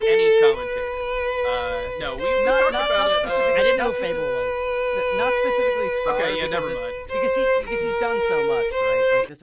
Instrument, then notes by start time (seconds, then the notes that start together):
violin
0.00 A4
0.54 B4
2.18 C5
2.71 D5
3.28 C5
3.79 B4
7.08 C5
7.66 A#4
8.71 C5